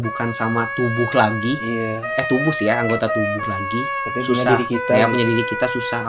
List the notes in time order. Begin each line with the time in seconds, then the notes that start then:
0.03 C#5
2.01 D#5
2.69 E5
3.06 D#5
3.38 C#5
4.72 B4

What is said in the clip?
bukan sama tubuh lagi Iya. eh tubuh sih ya anggota tubuh lagi Tapi punya susah diri kita. ya gitu. punya diri kita susah